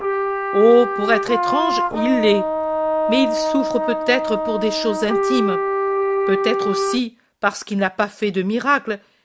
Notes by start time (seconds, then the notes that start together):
0.00 G4
1.27 F4
1.93 D#4
5.08 G4